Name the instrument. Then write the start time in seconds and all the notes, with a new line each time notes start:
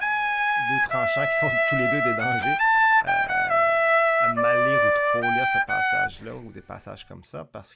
trumpet
0.00 G#5
0.89 E5
2.20 F#5
2.41 G5
2.59 A5
3.06 G5
3.28 F#5
3.49 E5
4.36 D5
5.22 G5
5.68 F#5